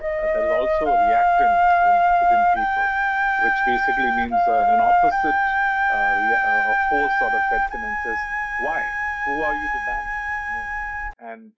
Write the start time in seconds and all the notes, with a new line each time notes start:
0.00 D#5
0.85 F5
2.55 G5
4.30 F5
5.11 G5
7.69 G#5